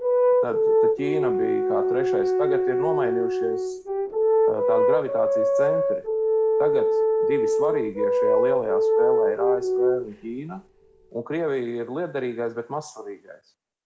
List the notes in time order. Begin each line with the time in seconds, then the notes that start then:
0.00 B4
0.50 A4
0.97 F#4
3.85 G4
4.12 A4
4.56 B4
5.05 C#5
6.04 A4
7.95 B4
8.65 A4
9.36 G4
9.59 F#4